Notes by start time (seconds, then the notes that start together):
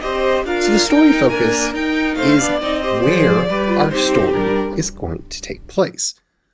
0.00 C4 G4 C5 D#5
0.44 D4 F4 A#4 F5
0.88 D#4 G5
1.29 A#3 D4 G#5
1.73 D#4 G5
2.14 A3 C5 F5
2.38 B3 D4 D5
2.61 C4 D#4 D#5
2.81 G4 C5
3.01 F3 G#4 D5
3.49 G3 G4 B4
3.68 F4
3.89 C4 D#4 G4 C5
4.32 G3 D4 A#4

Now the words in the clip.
So, the story focus is where our story is going to take place.